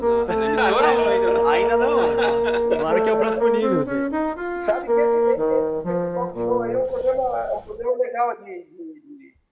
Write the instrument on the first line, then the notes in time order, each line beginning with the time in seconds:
bassoon
0.00 A#3
0.27 A3
0.76 A#3
2.86 A3
3.38 A#3
3.60 C4
3.85 C#4
4.11 D#4
4.36 F4
4.86 A#3
5.36 D#3
5.83 F3
6.33 A#2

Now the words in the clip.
na, na emissora ou ainda não? Ainda não. Claro que é o próximo nível, isso aí. Sabe que esse, esse, esse talk show aí é um programa, é um programa legal de, de, de